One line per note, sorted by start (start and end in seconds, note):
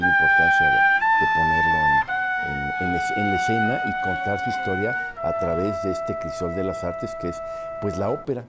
0.00 1.00 G5
1.00 2.04 A5
2.07 5.15 F#5
5.15 8.25 E5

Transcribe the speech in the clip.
la importancia de, ponerlo en, en, la escena y contar su historia a través de este crisol de las artes que es pues la ópera